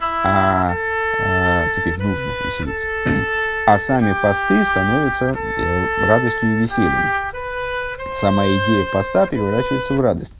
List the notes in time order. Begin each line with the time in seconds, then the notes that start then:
0.00 E4
0.68 A4
1.99 B4
2.65 A4
4.00 G4
5.34 A4
6.69 G4
7.33 B4
7.98 C5
9.34 B4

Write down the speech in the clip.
а, а теперь нужно веселиться. А сами посты становятся э, радостью и весельем сама идея поста переворачивается в радость.